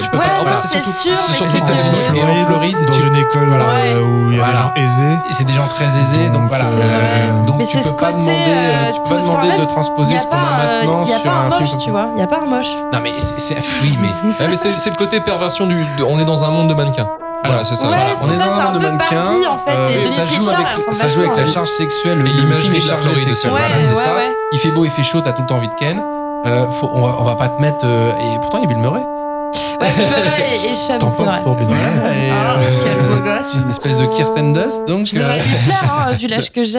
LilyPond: \new Staff \with { instrumentName = "trombone" } { \time 4/4 \tempo 4 = 55 fis'4 e'4 d'8 a'4 g'8 | fis'4 e'4 d'2~ | d'1~ | d'8. e'2 dis'4 e'16~ |
e'8. fis'4. e'8 fis'16 gis'16 a'8 gis'16~ | gis'4.~ gis'16 a'4 e'4 d'16~ | d'1~ | d'2 cis'4 a4 | }